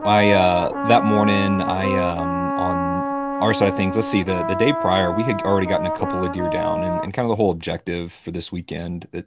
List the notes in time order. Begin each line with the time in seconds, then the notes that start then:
0.00 D#4
0.73 C#4
1.81 C4
2.14 C#4
4.26 E4
5.64 D#4
6.01 C#4
6.36 D#4